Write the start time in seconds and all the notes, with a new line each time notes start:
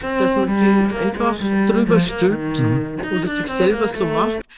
0.02 C4
0.47 G3
0.90 A#3
1.16 G#3
1.40 G3
1.87 F3
2.07 A#3
2.28 D#3
3.03 D#4
3.26 D4
3.47 C4
3.70 A#3
3.95 A3